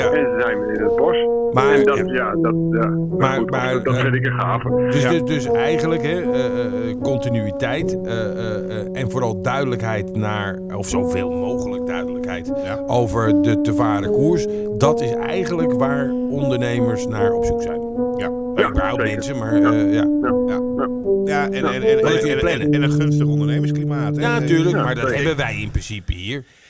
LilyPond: \new Staff \with { instrumentName = "tuba" } { \time 4/4 \tempo 4 = 77 b4 ais4 gis8 fis8 e4 | fis4 b,4 b4 ais4 | b4 cis'4 fis2~ | fis2 b2 |
cis'4 d'4 gis4 ais4 | b4 cis'8 b8 ais4 b4 | cis'4 d'4 b4 g4 | a4 d2. | }